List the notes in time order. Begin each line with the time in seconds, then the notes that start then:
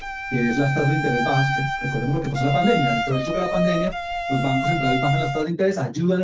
0.00 G5
2.34 F5
3.11 D#5
3.91 F5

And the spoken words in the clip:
que es las tasas de interés bajas, que recordemos lo que pasó en la pandemia, dentro del choque de la pandemia, los bancos centrales bajan las tasas de interés, ayudan